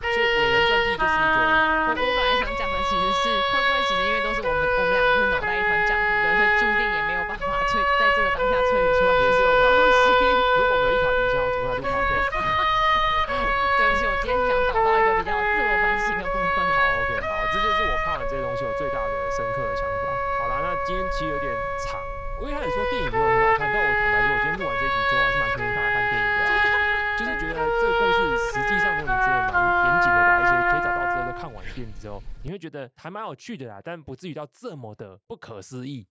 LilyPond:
\new Staff \with { instrumentName = "oboe" } { \time 4/4 \tempo 4 = 61 ais'4 dis'4 b'8 cis''4.~ | cis''8 b'4 gis'2 cis''8~ | cis''8 b'2.~ b'8 | cis''8 dis''4 cis''4 b'8 a'8 gis'8~ |
gis'8 cis''4 dis''4 cis''4.~ | cis''2. b'8 a'8 | gis'4 cis''4 gis'2 | ais'4 gis'8 fis'8 f'2 | }